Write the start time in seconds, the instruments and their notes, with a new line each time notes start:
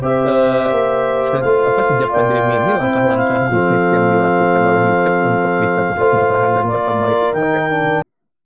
0.00 tuba C4, trombone G4, horn C5, clarinet E5
0.71 tuba A#3
1.40 tuba A3, trombone F4, clarinet F5
2.10 tuba A#3, horn D5, clarinet G5
2.79 tuba C4, trombone E4, horn C5
3.17 clarinet F5
3.49 tuba F3, trombone C4, horn A4
5.96 tuba A3, trombone F4, horn C5
6.63 tuba A#3, horn A#4, clarinet D5
7.33 tuba D#3, trombone D#4, clarinet G5
7.70 trombone D4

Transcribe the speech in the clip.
eh, se apa sejak pandemi ini langkah-langkah bisnis yang dilakukan oleh UTEP untuk bisa tetap bertahan dan berkembang itu seperti apa sih Mas?